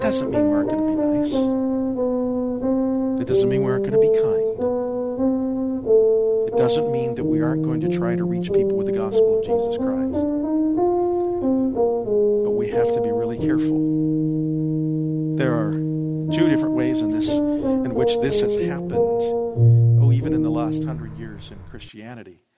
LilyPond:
\new Staff \with { instrumentName = "tuba" } { \time 4/4 \tempo 4 = 92 c'8 d'8 dis'8 d'8 c'4 b4 | c'4 g4 a4 b4 | c'4 a4 ais4 dis4 | f4 g4 a8 ais8 c'8 d'8 |
dis'8 f'4 c'8 ais8 gis4 ais8~ | ais8 dis2.~ dis8~ | dis4 dis'4. d'8 c'8 ais8 | gis8 f8 ais4 ais,4 dis4 | }